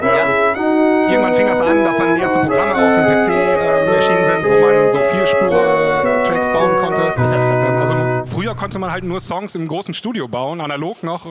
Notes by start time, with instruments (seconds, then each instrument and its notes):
0.00 tuba C#4, trombone E4, horn A#4, trumpet E5
0.25 horn G#4
0.54 trombone D#4, tuba D#4, horn F#4, trumpet F#5
1.09 tuba B3, horn B4
1.65 trombone E4, tuba E4, trumpet G#5
1.91 horn A#4
2.18 tuba D#4, trombone F#4, horn C5, trumpet F#5
2.48 tuba C#4, trombone G#4, horn C#5, trumpet E5
2.73 tuba C4, trombone A4, horn D#5, trumpet F#5
3.02 trombone G#4
3.28 tuba C#4, horn C#5, trumpet E5
3.56 trumpet D#5
3.85 tuba F#3, trombone A4
4.41 tuba G#3, trombone G#4, horn C5
4.92 tuba C#4, horn C#5, trumpet E5
5.50 tuba A#3, trombone F#4, trumpet F#5
6.01 tuba B3, trumpet E5
6.33 horn B4, trumpet D#5
6.59 tuba F#3, trumpet C#5
6.87 horn A#4, trumpet D#5
7.16 tuba B2, trombone D#4, horn F#4, trumpet B4